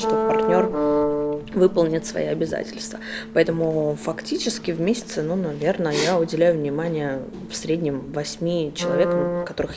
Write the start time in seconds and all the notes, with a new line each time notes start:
0.00 A3
0.71 D3
1.37 A3
8.78 F3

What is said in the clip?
что партнер выполнит свои обязательства. Поэтому фактически в месяце, ну, наверное, я уделяю внимание в среднем восьми человекам, которых